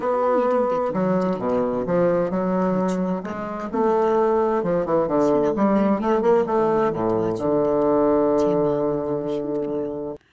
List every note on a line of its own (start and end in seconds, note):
0.00 0.92 B3
0.93 1.38 F#3
1.38 1.85 B2
1.86 2.30 F3
2.30 3.22 F#3
3.23 3.69 G#3
3.72 4.63 A3
4.63 4.85 F3
4.85 5.07 E3
5.07 5.53 D3
5.56 6.01 G3
6.01 6.21 A3
6.21 6.44 A#3
6.46 6.92 A3
6.93 7.38 A2
7.38 10.15 D3